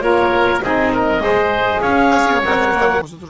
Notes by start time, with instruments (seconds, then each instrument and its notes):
0.00 double bass A#3, saxophone F4, oboe A#4, clarinet C#5
0.61 double bass C4, saxophone D#4, oboe G#4, clarinet D#5
0.92 oboe A#4
1.20 double bass G#3, saxophone G#4, oboe C5
1.81 double bass C#4, oboe C#5, clarinet F5
2.44 double bass C4, saxophone A#4, clarinet F#5
2.73 double bass A#3